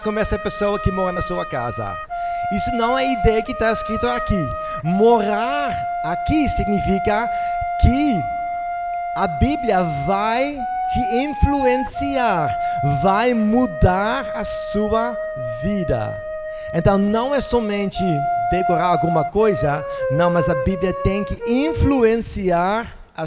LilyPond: \new Staff \with { instrumentName = "flute" } { \time 4/4 \tempo 4 = 87 dis''2. f''4~ | f''4 dis''2 f''4~ | f''1~ | f''2.~ f''16 fis''8.~ |
fis''16 gis''4 f''2 dis''8.~ | dis''1~ | dis''2 f''2 | dis''8 cis''8 c''4 cis''4 ais'4 | }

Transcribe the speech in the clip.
com essa pessoa que mora na sua casa. Isso não é a ideia que está escrito aqui. Morar aqui significa que a Bíblia vai te influenciar, vai mudar a sua vida. Então não é somente decorar alguma coisa, não, mas a Bíblia tem que influenciar a